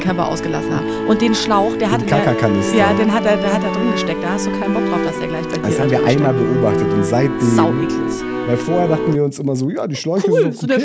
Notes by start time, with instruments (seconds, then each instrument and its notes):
0.00 cello A2, violin E4 A4
0.07 viola C#4
2.03 cello A3, viola E4, violin A4 C#5
2.58 cello G3
3.06 cello F#3, viola D4, violin D5
3.60 violin C#5
4.08 cello G3, violin B4
4.58 viola E4, violin G4
5.12 cello D#3, viola B3, violin F#4
5.64 violin A4
6.13 cello E3, violin G4
6.66 violin E4
7.14 cello A2, viola C4, violin F#4
8.16 cello B2, viola B3, violin D#4
8.68 viola A3